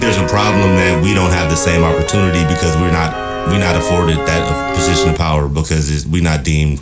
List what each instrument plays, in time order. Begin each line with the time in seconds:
0.00 cello B3, trombone D#4, viola F#4, violin B4
1.02 cello A#3, trombone C#4, violin C#5
1.57 viola G#4
2.06 trombone F#4, viola A#4
3.10 cello C4, viola G#4, violin D#5
3.63 trombone D#4
4.12 trombone C#4, cello C#4, violin F5
4.66 viola G4